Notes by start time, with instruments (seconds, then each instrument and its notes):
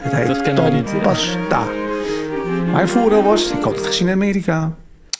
0.00 viola C#4, cello C#4, violin G#4, flute F5
0.81 cello G3, viola A#3, violin A#4, flute D#5
1.04 cello D#3
1.21 cello F3, viola D#4, flute C#5
1.45 cello G3
1.61 cello G#3, flute C5
1.87 violin G#4
2.08 cello D#3, flute A#4
2.30 viola C#4, violin G4
2.44 cello F3, viola C4, flute G#4
2.66 viola D4, violin F4
2.78 viola C4
2.87 cello G3, viola A#3, flute G4
3.06 cello G#3, viola C4, violin D#4
3.25 viola F3, cello A#3, flute F4
3.47 viola A#3, violin D4
3.58 viola G#3
3.66 cello D#3, viola G3, violin A#3, flute D#4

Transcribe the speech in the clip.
Het heet Dat kennen we niet, eh. tandpasta. Mijn voordeel was, ik had het gezien in Amerika.